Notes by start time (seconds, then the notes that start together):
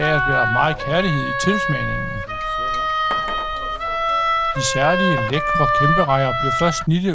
0.00 F#4
0.78 C#5
2.27 D#5
3.79 E5
4.54 C5
5.33 D5
6.08 E5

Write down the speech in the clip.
af, at der bliver meget kærlighed i tilsmagningen. De særlige, lækre kæmperejer bliver først snittet